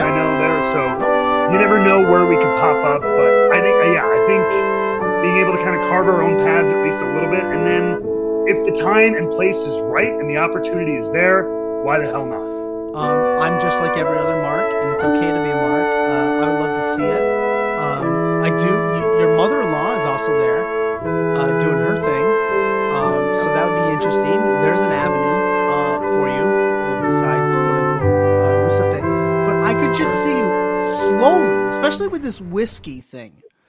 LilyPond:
<<
  \new Staff \with { instrumentName = "trumpet" } { \time 4/4 \tempo 4 = 60 c''4 d''8 e''8 f''4 e''8 d''8 | c''4 d''8 c''8 b'2 | a'1~ | a'4 d''4 e''4 fis''4~ |
fis''4 e''4 d''4 cis''4~ | cis''4 b'4 c''4 d''4 | b'4 c''4 b'4 a'4 | g'4 c''2 b'4 | }
  \new Staff \with { instrumentName = "horn" } { \time 4/4 g'2 a'4 b'4 | a'2 g'4 f'4 | e'1~ | e'4 b'4. a'4.~ |
a'4 b'4 gis'4 a'4~ | a'4 gis'4 a'2 | g'4 a'4 g'4 fis'4 | d'4 g'4 a'4 g'4 | }
  \new Staff \with { instrumentName = "trombone" } { \time 4/4 e'4 d'4 c'4 b4 | e'4 d'2. | cis'1~ | cis'4 fis'4 e'4 d'4~ |
d'4 b4 e'2~ | e'2. d'4~ | d'2.~ d'8 c'8 | b4 e'4 d'2 | }
  \new Staff \with { instrumentName = "tuba" } { \time 4/4 c'4 b4 a4 gis4 | a8 g8 fis4 g4. gis8 | a1~ | a4 b4 cis'4 d'4~ |
d'4 gis4 e4 a4~ | a4 e4 a8 g8 fis4 | g4 fis4 g4 d4 | g,4 e4 fis4 g4 | }
>>